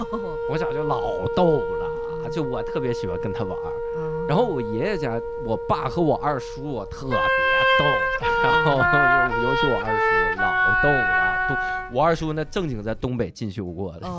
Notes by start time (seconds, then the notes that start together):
0.00 A#4
7.10 C5
8.21 A#4
8.76 F4
9.29 A#4
9.86 A4
10.36 F#4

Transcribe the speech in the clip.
我小舅老逗了，就我特别喜欢跟他玩然后我爷爷家，我爸和我二叔特别逗，然后就尤其我二叔老逗了，东我二叔那正经在东北进修过的，哦。